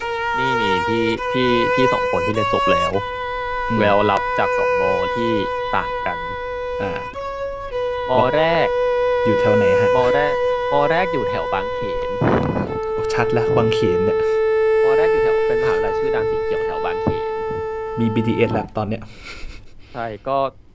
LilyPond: \new Staff \with { instrumentName = "violin" } { \time 4/4 \tempo 4 = 103 ais'2 b'2 | cis''4 b'2.~ | b'1~ | b'16 cis''4 b'2~ b'8.~ |
b'1~ | b'4.~ b'16 a'2~ a'16~ | a'1~ | a'1 | }